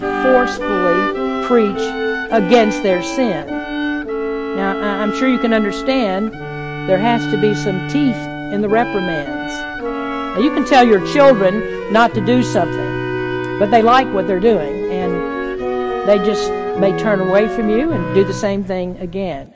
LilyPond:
<<
  \new Staff \with { instrumentName = "oboe" } { \time 4/4 \tempo 4 = 104 g'4 d''4 e''4 fis''4 | g''2 fis''4 e''4~ | e''2. fis''4~ | fis''2. g''4 |
fis''4 e''4 d''4 cis''4~ | cis''8 b'2.~ b'8~ | b'2 cis''4 dis''4~ | dis''4 cis''2 b'4 | }
  \new Staff \with { instrumentName = "viola" } { \time 4/4 d'4 g'2 a'4 | b'4 a'2.~ | a'1~ | a'1~ |
a'4 cis''4. b'4. | ais'4 fis'2.~ | fis'4 gis'4. fis'4. | gis'2 fis'8 e'8 dis'4 | }
  \new Staff \with { instrumentName = "clarinet" } { \time 4/4 b4 d'4 c'2 | d'4 e'4 d'4 cis'4~ | cis'2. d'4~ | d'2. e'4 |
d'4 cis'4 d'8 fis'8 g'4 | fis'8 e'8 dis'2.~ | dis'2 cis'4 b4~ | b2 ais4 fis4 | }
  \new Staff \with { instrumentName = "tuba" } { \time 4/4 g4 b4 c'4 a4 | b4 cis'4 d'4 a4~ | a2. d4~ | d2 d'4 cis'4 |
d'4 ais4 b4 e4 | fis4 b,2. | b4 gis4 ais4 b8 ais8 | gis8 fis8 e4 fis4 b,4 | }
>>